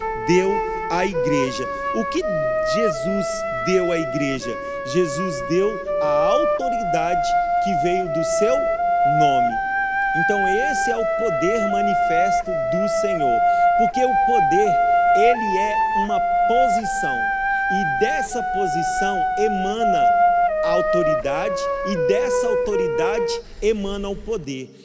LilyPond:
\new Staff \with { instrumentName = "flute" } { \time 4/4 \tempo 4 = 82 a'4. b'8 cis''4 dis''4 | e''2 cis''2 | d''4 f''2 e''4 | f''4 g''2 e''4 |
f''4 e''4 f''4 g''4 | f''4 a''4 f''4 g''4~ | g''4 fis''2 f''4 | dis''4 cis''4 b'4 ais'4 | }